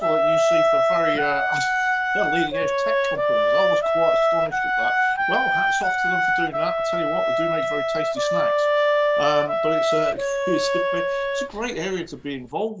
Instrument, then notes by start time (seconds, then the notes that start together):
clarinet
0.00 E5
1.16 F#5
2.50 C#5
3.16 D5
3.81 E5
4.51 F#5
5.16 G5
5.82 F#5
6.52 E5
8.15 D5
9.47 E5
10.16 C#5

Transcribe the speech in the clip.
what you see for very uh, leading edge tech companies. I was quite astonished at that. Well, hats off to them for doing that. I tell you what, they do make very tasty snacks. Um, but it's a, it's a it's a great area to be involved